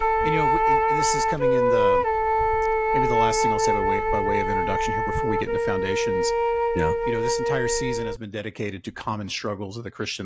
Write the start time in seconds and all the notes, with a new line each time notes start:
0.00 A4
1.39 B4
2.04 A4
5.45 A#4